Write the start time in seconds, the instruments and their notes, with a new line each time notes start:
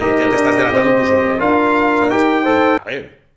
0.00 tuba D#4, trombone G4, horn A#4, trumpet D#5
0.33 tuba D4
0.70 tuba C4, horn C5
1.38 tuba D4, trombone F4, horn A#4, trumpet F5
2.09 tuba D#4, trombone G4, trumpet G5
2.43 trombone A4, horn C5